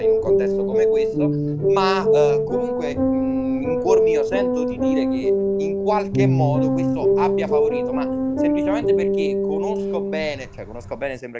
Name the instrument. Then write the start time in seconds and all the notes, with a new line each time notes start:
tuba
0.00 A3
0.26 G3
0.71 A3
1.13 D3
1.62 G3
2.03 A3
2.49 B3
2.96 C4
3.64 B3
3.85 A3
4.31 B3
4.79 C4
5.22 G3
6.13 C3
6.53 C4
7.01 G3
7.48 A3
7.69 B3
7.90 C4
8.36 D4
8.82 G3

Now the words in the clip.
in un contesto come questo. Ma eh, comunque mh, in cuor mio sento di dire che in qualche modo questo abbia favorito, ma semplicemente perché conosco bene, cioè conosco bene, sembra